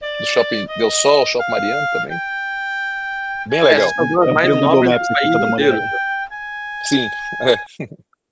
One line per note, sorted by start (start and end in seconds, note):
0.01 0.67 D5
0.67 1.37 D#5
1.38 2.07 F5
2.08 3.47 G5
3.49 4.18 G#5
4.19 4.88 D#5
4.89 5.58 F5
5.58 6.28 G5
6.29 7.66 G#5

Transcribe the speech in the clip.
do shopping Del Sol, shopping Mariano também. Bem legal. É, mais nobres do país inteiro. Sim, é.